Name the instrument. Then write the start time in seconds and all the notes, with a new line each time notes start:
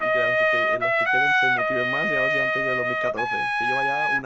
trumpet
0.00 D#5
0.80 E5
1.06 F#5
1.57 D#5
3.16 G#5